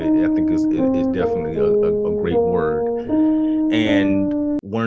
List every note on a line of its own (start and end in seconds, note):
0.00 0.76 D#4
0.78 1.16 C4
1.19 1.54 A#3
1.54 2.30 G#3
2.30 3.06 A#3
3.08 3.84 D#4
3.85 4.59 D4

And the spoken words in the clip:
it, I think is is, definitely a, a, a great word. Mm-hmm. And one